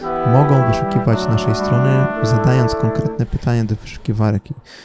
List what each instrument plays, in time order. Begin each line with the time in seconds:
0.00 bassoon E3, clarinet B3, oboe E4, flute G4
0.55 clarinet A3
0.80 clarinet G3
1.06 bassoon F#3, clarinet A3, oboe D4, flute F#4
1.56 bassoon G3
2.14 bassoon A3, flute E4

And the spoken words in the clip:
mogą wyszukiwać naszej strony, zadając konkretne pytanie do wyszukiwarki,